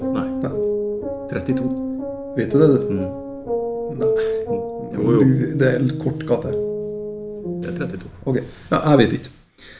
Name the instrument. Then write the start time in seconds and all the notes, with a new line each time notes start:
tuba
0.00 C4
0.51 G#3
1.01 C#4
1.49 C4
1.98 C#4
2.49 G#3
2.96 C#4
3.46 A#3
3.99 A3
4.46 A#3
4.93 D#3
6.45 G#3
7.43 F3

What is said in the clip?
Nei. Nei. 32. Vet du det, du? Mm. Nei. Jo, jo. Det er kort gate. Det er 32. Ok. Ja, jeg vet ikke.